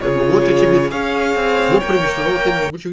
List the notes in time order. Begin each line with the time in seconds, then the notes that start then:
0.00 C#3 F4 G#4 C#5
0.90 C#4 G#4 C#5 F5
1.35 C4
1.80 A#3 A#4 G5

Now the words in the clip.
Ne. Mogoče, če bi zelo premišljal o tem, mogoče